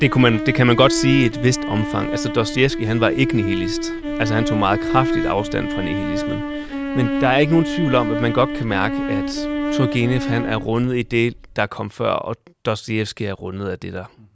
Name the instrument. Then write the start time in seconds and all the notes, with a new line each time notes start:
viola
0.00 D#4
0.66 E4
1.32 D4
2.69 E4
4.02 D4
4.68 E4
5.35 D4
6.69 C#4
7.33 D4
8.68 C#4
9.34 D4
9.98 C#4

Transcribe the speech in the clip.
Det, kunne man, det kan man godt sige i et vist omfang. Altså Dostoyevsky, han var ikke nihilist. Altså han tog meget kraftigt afstand fra nihilismen. Men der er ikke nogen tvivl om, at man godt kan mærke, at Turgenev han er rundet i det, der kom før, og Dostoyevsky er rundet af det, der,